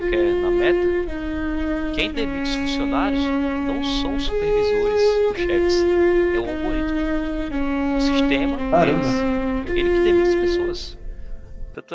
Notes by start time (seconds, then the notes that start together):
0.00 F4
1.07 D#4
2.13 C#4
4.28 G#4
5.36 F4
6.45 D#4
7.50 C#4
8.58 C4
9.67 F4